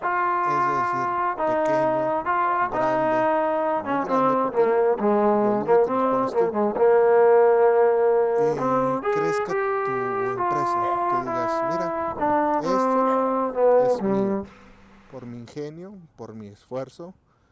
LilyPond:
\new Staff \with { instrumentName = "trombone" } { \time 4/4 \tempo 4 = 133 f'2. dis'4~ | dis'4 f'4 dis'2~ | dis'8 cis'8 c'4 ais4 gis4~ | gis8 ais8 c'4 ais8 gis8 ais4~ |
ais2. c'4 | gis'4 g'2 f'4~ | f'4 e'2 d'4 | c'2 b4 g4 | }